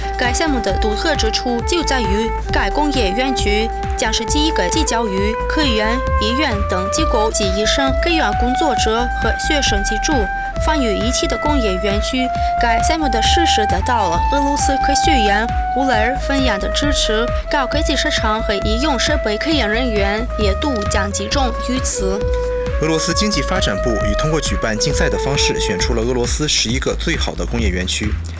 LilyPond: \new Staff \with { instrumentName = "flute" } { \time 4/4 \tempo 4 = 74 g'2 a'4 g'4~ | g'4 a'4 b'4 c''4 | d''4 e''4 fis''4 g''4~ | g''4 e''2 f''4 |
g''4 a''4 g''4 fis''4 | dis''4. e''2~ e''8~ | e''4 dis''4 cis''4 b'4 | cis''4 dis''4 cis''8 b'8 a'4 | }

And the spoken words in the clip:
该项目的独特之处就在于，该工业园区将是第一个集教育、科研、医院等机构及医生、科研工作者和学生居住、放于一体的工业园区。该项目的实施得到了俄罗斯科学院乌拉尔分院的支持，高科技市场和医用设备科研人员也都将集中于此。俄罗斯经济发展部已通过举办竞赛的方式，选出了俄罗斯十一个最好的工业园区。